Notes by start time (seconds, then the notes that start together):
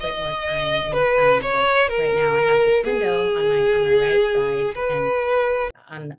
0.00 D#5
0.92 B4
1.42 C#5
1.88 A#4
2.84 G#4
4.74 B4